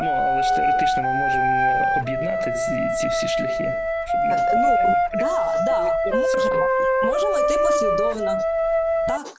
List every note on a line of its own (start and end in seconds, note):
0.00 1.01 F#5
1.01 2.02 G5
2.04 4.06 E5
4.06 5.08 F5
5.10 6.11 E5
6.11 7.11 C5
7.11 8.13 D5
8.15 9.17 E5